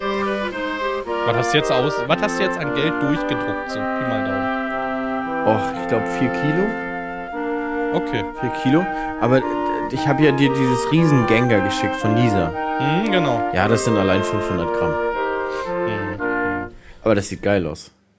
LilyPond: <<
  \new Staff \with { instrumentName = "flute" } { \time 4/4 \tempo 4 = 115 d''4 c''4 d''8 f''8 dis''8 d''8 | c''4 d''2 dis''4 | e''2 g''4 f''4~ | f''1 |
g''4. gis''8 ais''4 g''8 gis''8 | ais''4 gis''8 g''4. f''4 | g''4 f''4 dis''2 | d''4 c''2 ais'4 | }
  \new Staff \with { instrumentName = "oboe" } { \time 4/4 c''8 b'8 c''4 ais'8 d''8 c''8 ais'8 | a'4 f'4 g'2~ | g'2. a'4~ | a'2 ais'2~ |
ais'1 | dis''4 d''4 c''4. ais'8~ | ais'2 c''2 | ais'2 a'4 f'4 | }
  \new Staff \with { instrumentName = "clarinet" } { \time 4/4 g'8. f'16 dis'8 g'8 f'4 g'4 | c'4 d'2 c'4~ | c'1~ | c'2 d'2 |
dis'2 f'4 dis'8 f'8 | g'4 f'4 dis'4 f'4 | dis'4 f'4 g'4 f'4~ | f'4 g'4 f'8 dis'8 d'4 | }
  \new Staff \with { instrumentName = "bassoon" } { \time 4/4 g4 gis4 ais4 dis4 | f4 ais,4 b4 c'4~ | c'4 c4 e4 f4~ | f2 ais2 |
dis'2 d'4 dis'4 | ais4 b4 c'4 d'4 | dis'4 d'4 c'8 ais8 a4 | ais4 dis4 f4 ais,4 | }
>>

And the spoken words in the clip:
Was hast du jetzt aus? Was hast du jetzt an Geld durchgedruckt? So Pi mal Daumen. Och, ich glaube 4 Kilo. Okay. 4 Kilo. Aber äh, ich habe ja dir dieses Riesenganger geschickt von Lisa. Hm, genau. Ja, das sind allein 500 Gramm. Aber das sieht geil aus.